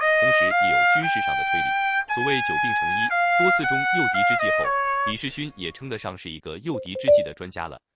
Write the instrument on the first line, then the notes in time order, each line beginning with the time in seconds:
trumpet
0.00 D#5
0.50 F5
1.02 G5
2.08 G#5
3.10 F5
3.62 F#5
4.13 F5
4.39 D#5
4.64 C#5